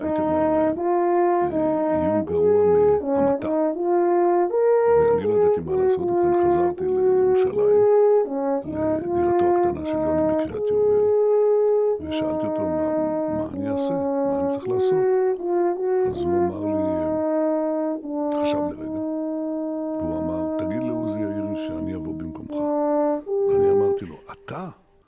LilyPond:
\new Staff \with { instrumentName = "horn" } { \time 4/4 \tempo 4 = 80 dis'4 f'4 dis'4 gis'4 | cis'8 dis'8 f'4 ais'4 gis'8 fis'8 | f'4 fis'4 gis'4 cis'8 dis'8 | f'4 dis'4 gis'2 |
dis'2 cis'4. fis'8~ | fis'8 f'8 fis'8 f'8 dis'2 | d'4 dis'2.~ | dis'2 d'4 g'4 | }